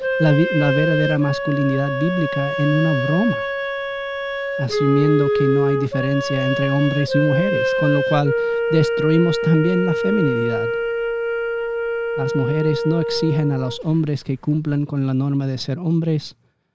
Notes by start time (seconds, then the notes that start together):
0.00 C5
1.19 C#5
4.69 G#4
5.91 C#5
7.08 C5
8.21 A#4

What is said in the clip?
verdadera masculinidad bíblica en una broma, asumiendo que no hay diferencia entre hombres y mujeres, con lo cual destruimos también la feminidad. Las mujeres no exigen a los hombres que cumplan con la norma de ser hombres,